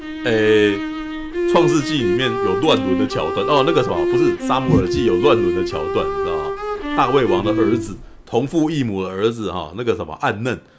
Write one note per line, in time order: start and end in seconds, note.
0.00 1.31 D#4
1.33 1.77 F4
1.79 1.98 D#4
1.98 2.20 F4
2.20 2.64 G4
2.64 3.08 C4
3.09 3.93 G4
3.93 4.37 F4
4.39 4.82 C4
4.83 5.70 F4
5.70 6.57 G4
6.57 6.79 G#4
6.82 7.04 D4
7.04 7.25 G4
7.25 7.43 F4
7.43 7.86 E4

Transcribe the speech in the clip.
诶。创世纪里面有乱伦的桥段哦，那个什么不是撒母耳记有乱伦的桥段，你知道吗？大卫王的儿子同父异母的儿子哈，那个什么暗嫩